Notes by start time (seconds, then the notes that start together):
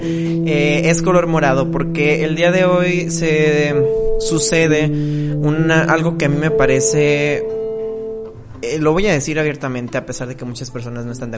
0.00 E3
3.69 A3
4.62 D3
5.55 E3
6.46 A3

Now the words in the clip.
eh, es color morado porque el día de hoy se sucede una, algo que a mí me parece... Eh, lo voy a decir abiertamente a pesar de que muchas personas no están de